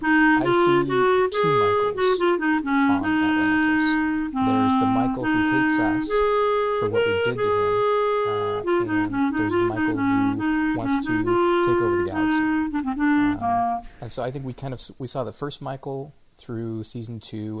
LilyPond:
\new Staff \with { instrumentName = "clarinet" } { \time 4/4 \tempo 4 = 139 dis'4 f'4 fis'4 gis'4~ | gis'8 fis'8 f'8 dis'8 cis'4 dis'4~ | dis'2 c'2 | dis'2 gis'2 |
ais'4 gis'2. | f'8 dis'8 cis'8 dis'8 f'8 dis'8 cis'4 | dis'4 cis'8 dis'8 f'2 | dis'4. d'16 c'16 d'4 ais4 | }